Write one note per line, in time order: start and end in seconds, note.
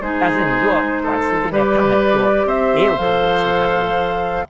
0.00 1.49 G#3
0.00 1.50 D#4
0.00 1.02 G#4
0.00 1.49 C5
1.03 1.52 A4
1.50 2.45 G3
1.50 2.98 G4
1.50 2.47 B4
1.50 2.48 D5
2.45 2.94 C4
2.45 4.45 C5
2.45 2.98 E5
2.98 4.45 F3
2.98 4.45 A4
2.98 4.45 F5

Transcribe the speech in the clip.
但是你如果短时间内胖很多，也有可能有其他的问题啊。